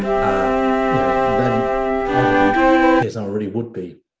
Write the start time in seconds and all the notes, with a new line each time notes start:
0.00 C4 G4 E5
2.05 B3 D4 G5
2.54 C4 E4 C5
2.78 B4